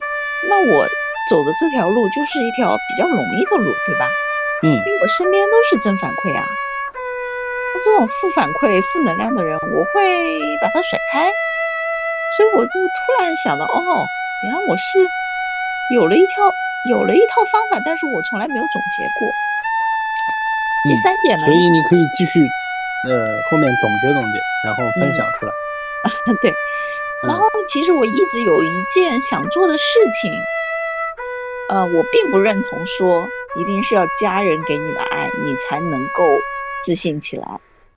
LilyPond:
\new Staff \with { instrumentName = "trumpet" } { \time 4/4 \tempo 4 = 52 d''4 a''4 fis''4 d''4 | e''8 d''8 cis''4 b'4 cis''4 | d''4 e''2 fis''4~ | fis''1 |
gis''4 a''2 fis''4 | e''8 g''8 fis''8 e''8 d''2 | cis''4. d''8 e''4 b'4~ | b'4 cis''4 b'4 cis''4 | }